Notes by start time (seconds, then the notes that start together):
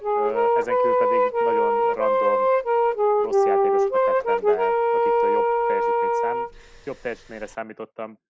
0.00 G#4
0.31 A#4
0.67 B4
1.31 A#4
1.97 C5
2.62 A#4
2.94 G#4
3.26 G4
3.90 C5
4.24 A#4
4.41 G#4
4.55 A#4